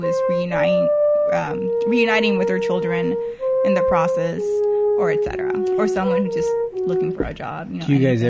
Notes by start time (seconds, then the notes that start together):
0.00 C5
0.50 D5
1.47 A#4
3.39 C5
4.34 G#4
5.30 F#4
6.01 B4
6.24 A#4
6.72 F#4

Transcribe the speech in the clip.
is reuniting, um, reuniting with their children in the process, or etc. Or someone who's just looking for a job. You know, Do you guys anything.